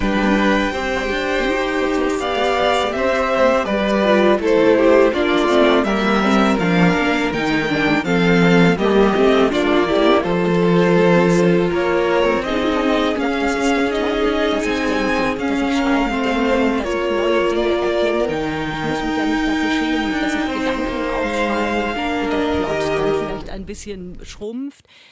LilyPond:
<<
  \new Staff \with { instrumentName = "violin" } { \time 4/4 \tempo 4 = 82 g''2. f''4 | e''4 d''4 c''4 d''4 | e''4 f''4 g''4 f''4 | dis''4 d''4 c''2 |
cis''4 dis''4 f''4 dis''4 | gis''4 f''2 cis''4 | d''4 g''2.~ | g''4 f''4. dis''4. | }
  \new Staff \with { instrumentName = "violin" } { \time 4/4 b'4 c''2 d''4 | c''4 b'4 a'8 g'8 f'4 | ais'2. a'4 | g'4 f'8 g'8 a'2 |
ais'4 gis'2.~ | gis'4. ais'8 c''4 ais'4~ | ais'1 | c''2 ais'2 | }
  \new Staff \with { instrumentName = "viola" } { \time 4/4 d'4 g'2.~ | g'4. f'8 e'4 d'8 c'8 | ais8 c'8 d'4 dis'8 d'8 c'4 | ais8 c'8 d'8 e'8 f'2~ |
f'4 dis'4 cis'4 dis'4~ | dis'4 cis'4 c'4 f'4~ | f'4 dis'2.~ | dis'2 d'4 g'4 | }
  \new Staff \with { instrumentName = "cello" } { \time 4/4 g4 c'8 d'8 dis'4 b4 | c'4 g4 a4 ais8 a8 | g4 f8 ais8 dis4 f4 | g8 a8 ais4 f2 |
ais8. c'4~ c'16 cis'2 | c'4 cis'4 a4 ais4~ | ais4 dis4 dis'4. d'8 | c'8 ais8 gis4 ais4 dis4 | }
>>